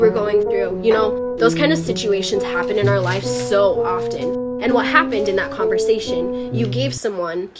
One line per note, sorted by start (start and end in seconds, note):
0.00 0.22 F#3
0.24 0.45 G#3
0.45 0.68 A#3
0.69 0.92 F#3
0.96 1.38 B3
1.38 1.85 E3
1.86 2.33 F#3
2.33 2.80 B3
2.81 3.23 B2
3.23 3.69 B3
3.73 4.19 A#3
4.19 4.65 B3
4.67 5.13 C4
5.13 5.57 C#4
5.57 6.04 A3
6.06 6.51 B3
6.51 6.97 B2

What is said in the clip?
were going through? You know those kind of situations happen in our life so often. And what happened in that conversation you gave someone